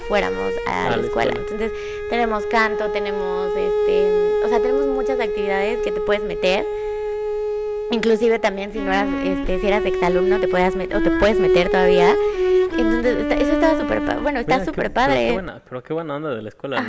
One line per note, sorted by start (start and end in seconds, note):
0.00 0.71 A#4
0.72 8.75 G#4
8.75 9.46 C#4
9.47 10.90 F#4
10.91 11.26 E4
11.29 11.62 F#4
11.62 12.33 G#4
12.33 12.69 F#4
12.71 13.04 E4
13.04 14.46 D4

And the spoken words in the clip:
fuéramos a, A la, la escuela. escuela. Entonces, tenemos canto, tenemos este, o sea, tenemos muchas actividades que te puedes meter. Inclusive también si no eras, este, si eras exalumno, te met- o te puedes meter todavía. Entonces, está- eso estaba súper, bueno, está súper Pero padre. qué, buena, pero qué buena onda de la escuela, ¿no?